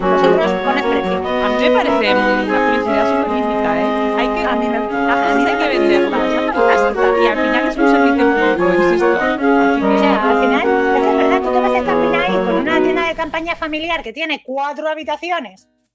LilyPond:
<<
  \new Staff \with { instrumentName = "clarinet" } { \time 4/4 \tempo 4 = 147 fis'4 cis''2 dis''4~ | dis''8 e''8 fis''4 gis''4 e''4 | dis''1 | f''2 dis''8 cis''8 dis''4 |
f''4 fis''8 ais''8 gis''4 f''4 | fis''4 gis''4 fis''4 f''4 | dis''4 f''4 fis''4 e''4 | dis''4 cis''2 b'4 | }
  \new Staff \with { instrumentName = "saxophone" } { \time 4/4 cis'4 fis'2. | b'8 ais'8 b'4 gis'2~ | gis'1~ | gis'1 |
c''4 cis''4 dis''4 gis'4 | ais'8 c''8 cis''8 c''8 cis''8 dis''8 gis'4 | ais'4 gis'4 fis'2~ | fis'4 gis'4 fis'8 e'8 dis'4 | }
  \new Staff \with { instrumentName = "viola" } { \time 4/4 ais8 gis8 ais8 b8 cis'8 ais8 b4~ | b8 cis'8 dis'2 cis'4 | c'1 | cis'4. dis'8 f'4 dis'4 |
gis'4 fis'8 f'8 dis'4 cis'4~ | cis'8 dis'8 f'4. dis'8 cis'4~ | cis'4 c'4 cis'2 | b2 ais4 fis4 | }
  \new Staff \with { instrumentName = "bassoon" } { \time 4/4 fis8 f8 fis8 gis8 ais8 fis8 b4~ | b4 b,4 c'4 cis'4 | gis1 | cis2 cis'4 c'4 |
ais8 gis8 ais4 c'4 cis'4 | ais4 f4 ais8 c'8 cis'4 | g4 gis4 ais2 | b4 e4 fis4 b,4 | }
>>